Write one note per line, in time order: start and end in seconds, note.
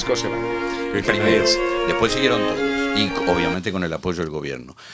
0.00 0.52 A#2
0.00 1.04 C#4
0.00 1.02 F4
0.00 1.03 A#4
0.52 1.04 A#3
1.02 1.54 A3
1.02 2.04 F4
1.02 1.78 C5
1.02 1.55 C5
1.54 2.05 A#3
1.54 2.07 C#5
1.78 2.04 A#4
2.04 2.57 C4
2.04 2.55 D#4
2.04 3.08 G#4
2.04 2.55 D#5
2.55 3.07 C#4
2.55 3.54 C#4
2.55 3.07 F5
3.07 3.54 A#3
3.07 3.54 A#4
3.07 3.54 G5